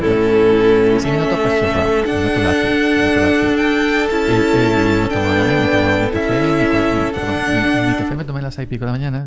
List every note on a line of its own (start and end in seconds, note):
0.00 1.02 A2
0.00 2.05 C#4
0.00 1.02 E4
0.00 1.02 A4
1.02 2.04 A3
1.02 8.15 A4
1.02 2.05 E5
2.05 4.08 D4
2.05 4.09 D4
2.05 3.56 F#5
3.56 4.07 G5
4.09 5.12 C#4
4.09 5.09 E4
4.09 5.09 A5
5.09 6.13 B3
5.09 6.10 D4
5.09 6.11 G5
6.11 7.13 C#4
6.11 7.12 E4
6.11 7.13 E5
7.13 8.15 D4
7.13 8.18 D4
7.13 8.14 F#5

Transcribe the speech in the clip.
igual. Y sí me noto apachurrado, me noto lacio, me noto lacio. Y, y no he tomado nada, ¿eh? me he tomado mi café, mi perdón, mi, mi, café me tomé a las seis y pico de la mañana,